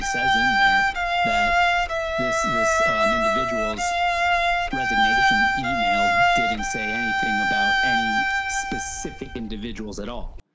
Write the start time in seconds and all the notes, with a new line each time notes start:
0.00 G5
0.94 F5
1.88 E5
3.76 F5
4.70 G5
5.63 F5
6.57 G5